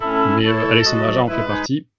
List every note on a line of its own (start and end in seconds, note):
0.00 0.43 A2
0.00 0.43 C#4
0.00 0.41 E4
0.00 0.40 A4
0.41 0.83 A3
0.41 0.82 E4
0.41 1.25 A4
0.41 0.83 C#5
0.82 1.04 G#3
0.82 1.25 F#4
0.82 1.26 D#5
1.05 1.26 F#3
1.26 1.66 G#3
1.26 1.46 E4
1.26 1.66 B4
1.26 1.48 E5
1.46 1.66 D#4
1.46 1.66 G#5